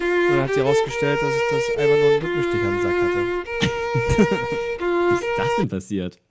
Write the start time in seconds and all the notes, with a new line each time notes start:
0.00 F4
0.47 G4
0.64 A4
0.88 A#4
1.76 A4
2.22 F4
3.45 A#4
4.80 F4
5.21 A#4